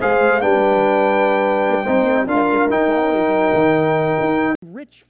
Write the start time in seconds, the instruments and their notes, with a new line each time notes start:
0.00 tuba G#3, trombone G#4, horn C5, trumpet F5
0.41 tuba G3, trombone D4, horn B4, trumpet G5
1.84 tuba C4, trombone D#4, horn C5
2.26 tuba D4, trombone F4, horn A#4, trumpet F5
2.69 trombone D#4, tuba D#4, trumpet G5
3.53 tuba D#3
4.19 tuba D#4